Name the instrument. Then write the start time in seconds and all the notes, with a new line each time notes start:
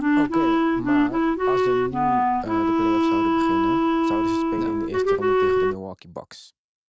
clarinet
0.00 D4
0.28 E4
0.82 D4
1.10 E4
1.36 F#4
1.89 B3
2.45 E4
4.90 F#4
5.04 G4
5.18 F#4